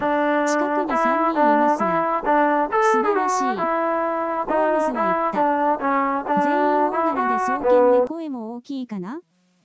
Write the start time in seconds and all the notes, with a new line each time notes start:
0.00 D4
0.90 E4
1.34 D4
1.78 E4
2.25 D4
2.71 A4
3.04 G#4
3.15 F#4
3.57 E4
4.49 D#4
4.95 E4
5.34 D4
5.80 C#4
6.27 D4
6.92 E4
7.15 F#4
7.62 B3